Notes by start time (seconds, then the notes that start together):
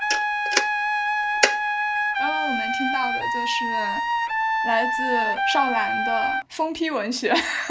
0.00 G#5
2.14 G5
3.21 A#5
4.29 A5
5.36 G5